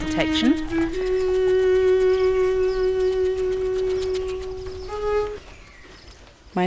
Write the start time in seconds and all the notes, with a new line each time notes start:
0.00 D#4
0.70 E4
0.93 F#4
4.88 G#4